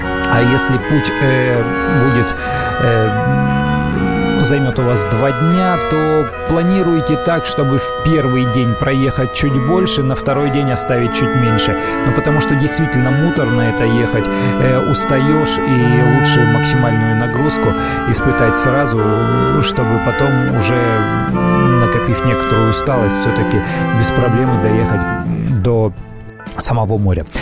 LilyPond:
<<
  \new Staff \with { instrumentName = "oboe" } { \time 4/4 \tempo 4 = 76 ais'4 b'4 cis''4 dis''4 | b'4 fis''4 e''2 | dis''1~ | dis''4 e''2. |
fis''2 e''2 | fis''2 e''4 d''4 | e''4 f''4 e''4 d''4 | e''4 b'4 c''4 a'4 | }
  \new Staff \with { instrumentName = "oboe" } { \time 4/4 fis'4 gis'4 fis'2~ | fis'2 b'4 cis''4 | b'1~ | b'2 a'2~ |
a'4 b'2 a'4~ | a'2~ a'8 g'8 f'4 | ais'4 a'4 g'4 a'8 b'8 | c''4 g'2~ g'8 f'8 | }
  \new Staff \with { instrumentName = "clarinet" } { \time 4/4 cis'4 dis'4 cis'4 b4~ | b4 cis'4 gis'4 fis'4~ | fis'1~ | fis'4 b4 cis'8 d'8 e'8 cis'8 |
d'2. cis'4 | d'2 cis'4 d'4 | g'4 c'8 d'8 e'4 f'4 | g'4 d'4 c'2 | }
  \new Staff \with { instrumentName = "double bass" } { \time 4/4 fis4 gis4 ais4 b4~ | b4 ais4 gis4 ais4 | b1 | a4 gis4 a8 b8 cis'8 a8 |
d'8 cis'8 b8 a8 g4 a4 | d2 a4 ais4 | a8 g8 a8 b8 c'4 f4 | c'4 g8 f8 e8 c8 f4 | }
>>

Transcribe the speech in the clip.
А если путь э, будет э, займет у вас два дня, то планируйте так, чтобы в первый день проехать чуть больше, на второй день оставить чуть меньше. Но потому что действительно муторно это ехать, э, устаешь и лучше максимальную нагрузку испытать сразу, чтобы потом уже накопив некоторую усталость, все-таки без проблем доехать до самого моря.